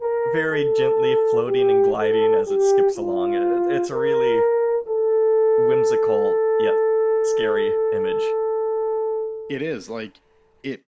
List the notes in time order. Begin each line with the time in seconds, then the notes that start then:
0.00 A#4
0.51 A4
1.46 G4
1.98 A4
2.46 G4
2.95 F4
3.91 A#4
4.86 A4